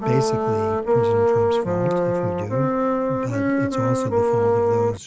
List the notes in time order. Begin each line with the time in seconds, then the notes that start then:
0.00 A3
0.85 A#3
1.64 F3
2.49 C4
3.29 C#4
3.70 C4
4.10 A#3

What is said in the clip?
basically President Trump's fault if we do, but it's also the fault of those